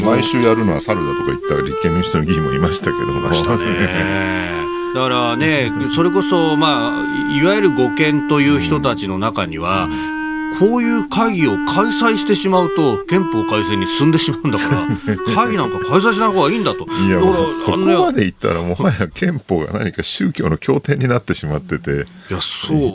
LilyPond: \new Staff \with { instrumentName = "clarinet" } { \time 4/4 \tempo 4 = 107 e'4. f'4 g'8 a'4 | g'4 f'2 dis'4 | f'4 dis'4 d'2~ | d'1~ |
d'4~ d'16 dis'2 d'8 c'16~ | c'16 d'2 g'4 e'8.~ | e'4.~ e'16 d'4 cis'16 fis'4~ | fis'2 e'2 | }